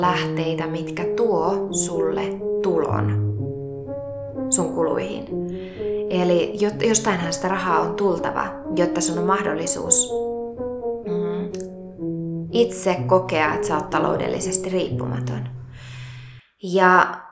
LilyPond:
\new Staff \with { instrumentName = "tuba" } { \time 4/4 \tempo 4 = 125 dis2 gis4 g8 f8 | g4 gis4 gis,4 cis4 | cis'4 c'4 cis'4 f8 fis8 | gis2 cis4 cis'4 |
gis4 cis'4 dis'4 gis4 | cis'8 b8 ais4 b8 ais8 gis4 | fis4 e4 fis4 b,4 | gis8 fis8 e8 cis8 fis4 b,4 | }